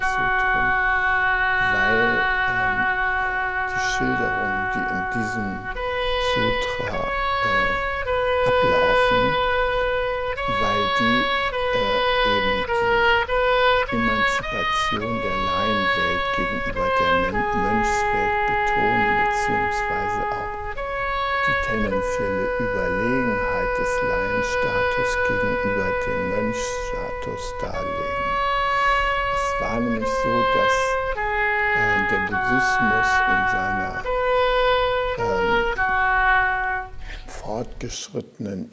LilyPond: \new Staff \with { instrumentName = "oboe" } { \time 4/4 \tempo 4 = 52 fis'1~ | fis'4 b'4 cis''4 b'4~ | b'4 cis''4 b'4 ais'8 b'8 | cis''8 dis''8 cis''4. c''8 gis'4~ |
gis'2 cis''4 b'4~ | b'1 | cis''2 c''4 gis'4 | fis'4. b'4 ais'8 fis'4 | }